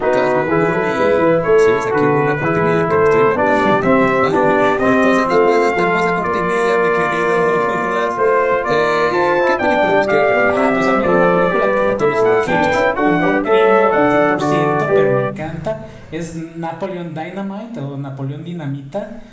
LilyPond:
<<
  \new Staff \with { instrumentName = "trumpet" } { \time 4/4 \tempo 4 = 125 b'2. cis''4 | b'2 c''4 d''4 | e''4 d''4 dis''4 f''4~ | f''4 d''2.~ |
d''4 c''4 d''4 a''4 | g''4 f''4 e''4 d''4~ | d''4 e''8 fis''8 g''4 fis''4 | e''4 fis''4 d''2 | }
  \new Staff \with { instrumentName = "horn" } { \time 4/4 fis'4 gis'8 a'8 b'4 a'4~ | a'4 gis'4 a'4 g'4~ | g'2. f'4 | a'4 ais'2.~ |
ais'4 c''4 ais'4 c''4 | d''2~ d''8 c''4. | b'4 a'4 b'4 a'8 b'8 | cis''4 d''4 a'4 b'4 | }
  \new Staff \with { instrumentName = "trombone" } { \time 4/4 dis'4 e'2. | fis'4 e'2 d'4 | c'4 d'4 c'2 | f'1~ |
f'2.~ f'8 e'8 | d'4 g'2 a'4 | g'4 e'4 d'8 e'8 fis'8 g'8 | a'2 fis'4 g'4 | }
  \new Staff \with { instrumentName = "tuba" } { \time 4/4 b4 e8 fis8 gis8 e8 a4 | d4 e4 a4 b4 | c'4 b4 c'4 a4 | f4 ais2.~ |
ais4 a4 ais4 f'4 | b8 g8 a8 b8 c'4 f4 | g4 a4 b8 cis'8 d'4 | a4 d'4 d4 g4 | }
>>